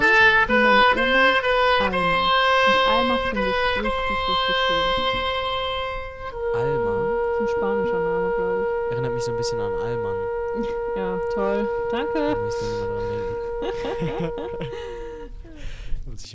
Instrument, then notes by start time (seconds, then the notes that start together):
oboe
0.00 A4
0.48 B4
0.96 C5
1.42 B4
1.92 C5
3.35 B4
3.83 C5
6.32 A#4